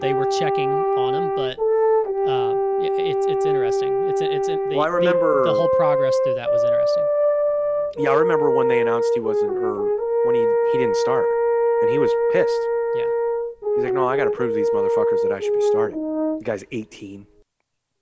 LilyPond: \new Staff \with { instrumentName = "horn" } { \time 4/4 \tempo 4 = 117 g'2. a'4 | g'1~ | g'4. c''2~ c''8~ | c''8 d''2. ais'8~ |
ais'2 gis'8 fis'8 gis'8 ais'8~ | ais'1~ | ais'2~ ais'8 gis'8 fis'8 gis'8 | ais'2 gis'4 dis'4 | }